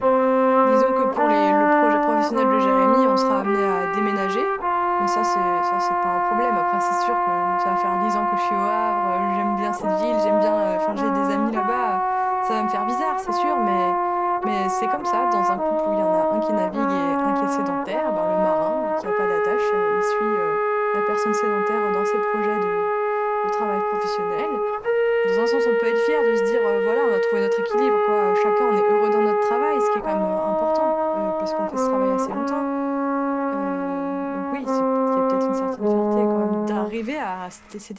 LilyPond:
\new Staff \with { instrumentName = "trombone" } { \time 4/4 \tempo 4 = 52 c'4 d'4 c'4 g'4 | f'1~ | f'8 dis'4 cis'8 fis'4. f'8~ | f'8 fis'8 f'8 dis'4 cis'4 dis'8~ |
dis'8 gis'2.~ gis'8~ | gis'4. ais'2~ ais'8 | gis'2 dis'4. c'8 | cis'2 c'4 gis4 | }